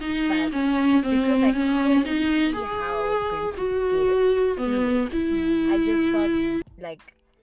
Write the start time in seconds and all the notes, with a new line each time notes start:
0.00 D#4
0.52 C#4
1.03 C4
1.53 C#4
2.05 D#4
2.53 G#4
3.57 F#4
4.57 B3
5.12 E4